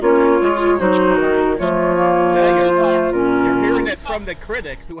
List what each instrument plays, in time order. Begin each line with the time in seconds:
0.00 bassoon A#3, clarinet C#4 F4, flute C#5
0.39 bassoon G#3, clarinet F4
0.78 bassoon F#3, clarinet D#4 F#4, flute C5
1.16 bassoon D#3, flute A#4
1.57 bassoon F3, clarinet A3 F4, flute C#5
1.95 clarinet A#3
2.34 flute C5
2.74 clarinet A3
3.10 bassoon A#2, clarinet C#4, flute A#4